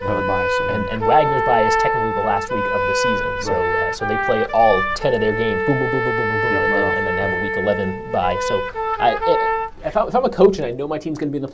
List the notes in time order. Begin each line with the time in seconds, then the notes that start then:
0.00 B4
1.00 A4
2.49 B4
3.45 A4
4.00 G4
4.48 D5
4.99 A4
8.21 B4
8.74 A4
8.97 G#4
9.20 A4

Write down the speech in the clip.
They have a uh, bye. So And, and Wagner's bye is technically the last week of the season, so uh, so they play all ten of their games, boom, boom, boom, boom, boom, boom, boom, Yeah, and, right then, off, and then they have a week eleven bye. So I, it, if, I, I'm a coach and I know my team's going to be in the